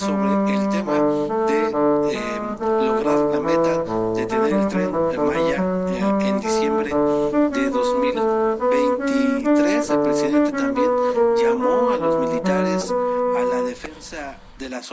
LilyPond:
\new Staff \with { instrumentName = "bassoon" } { \time 4/4 \tempo 4 = 140 g2 d4 a4 | d4 gis4 a4 d4 | e4 a,4 a8 g8 fis8 e8 | d8 e8 fis4 g4 a4 |
d4 d'8 cis'8 b4 a4 | b4 cis'4 d'4 d4 | d'8 cis'8 b4 ais4 b4 | e4 fis4 b2 | }